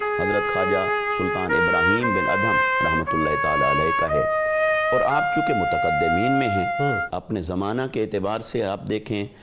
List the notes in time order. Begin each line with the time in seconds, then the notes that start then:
0.00 G#4
1.48 A#4
2.02 C5
3.06 C#5
4.08 D#5
5.10 F5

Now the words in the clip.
حضرت خواجہ سلطان ابراہیم بن ادھم رحمۃ اللہ تعالی علیہ کا ہے۔ اور آپ چونکہ متقدمین میں ہیں اپنے زمانہ کے اعتبار سے آپ دیکھیں